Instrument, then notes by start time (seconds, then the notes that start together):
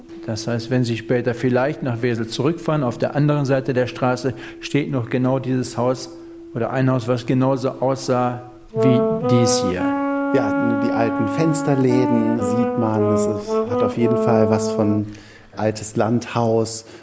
saxophone
0.00 E4
8.70 A3
9.21 B3
9.74 C#4
11.85 D4
12.37 B3
12.91 G#3
13.44 A3
13.67 B3
13.96 A3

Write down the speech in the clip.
Das heißt, wenn Sie später vielleicht nach Wesel zurückfahren, auf der anderen Seite der Straße steht noch genau dieses Haus oder ein Haus, was genauso aussah wie dies hier. Ja, die alten Fensterläden sieht man. Es ist, hat auf jeden Fall was von altes Landhaus